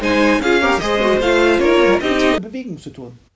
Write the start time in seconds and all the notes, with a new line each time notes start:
0.00 G#3 D#4 C5 G#5
0.39 C#4 F4 G#4 F5
0.60 G4 A#4
0.79 G#3 G#4 C5 D#5
1.00 F#4
1.20 A3 F4 F5
1.59 A#3 A#4 C#5
2.00 C4 D#4 G4 D#5